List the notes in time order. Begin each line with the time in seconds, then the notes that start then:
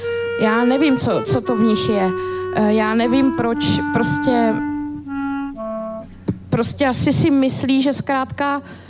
0.00 A#4
1.06 A4
1.26 G4
1.42 F#4
2.98 E4
3.49 D4
5.02 C#4
5.53 A3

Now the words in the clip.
Já nevím, co, co to v nich je. Uh, já nevím, proč prostě prostě asi si myslí, že zkrátka